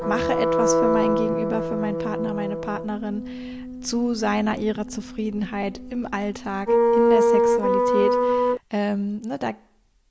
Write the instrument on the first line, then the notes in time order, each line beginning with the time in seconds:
bassoon
0.00 E3
2.85 B3
6.66 A#3
7.60 B3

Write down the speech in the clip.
mache etwas für mein Gegenüber, für meinen Partner, meine Partnerin, zu seiner, ihrer Zufriedenheit im Alltag, in der Sexualität. Ähm, ne, da